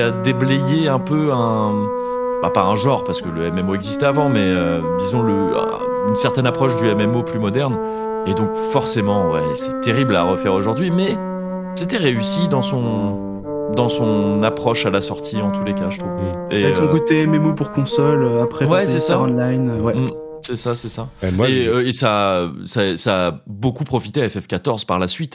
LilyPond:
\new Staff \with { instrumentName = "bassoon" } { \time 4/4 \tempo 4 = 94 fis2 b2~ | b4 gis4 cis'4. b8 | a4 b4 e2 | a2 b4 c'4~ |
c'4 fis2 g4 | g,4 d2. | g4 f4 ais4 g8 gis8 | ais4 dis2. | }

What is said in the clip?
a déblayé un peu un. Bah, pas un genre, parce que le MMO existait avant, mais euh, disons le, une certaine approche du MMO plus moderne. Et donc, forcément, c'est terrible à refaire aujourd'hui, mais c'était réussi dans son, dans son approche à la sortie, en tous les cas, je trouve. Mm. Et, Avec son euh, côté MMO pour console, euh, après Ouais, c'est ça. Online. euh, ouais. mm, C'est ça, c'est ça. Moi, et euh, ça, ça, ça a beaucoup profité à FF14 par la suite.